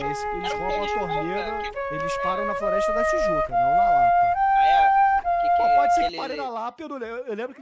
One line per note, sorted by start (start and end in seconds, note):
0.00 1.72 G#4
1.74 2.60 C#5
2.60 3.47 D#5
3.50 4.34 F5
4.34 5.21 G5
5.23 6.09 F5